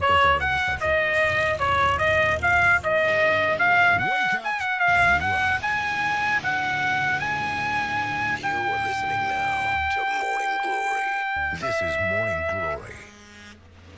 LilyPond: \new Staff \with { instrumentName = "trumpet" } { \time 4/4 \tempo 4 = 150 cis''4 fis''4 dis''2 | cis''4 dis''4 f''4 dis''4~ | dis''4 f''4 fis''4 gis''8 fis''8 | f''4 fis''4 gis''2 |
fis''2 gis''2~ | gis''4 g''2.~ | g''1~ | g''4 e''2. | }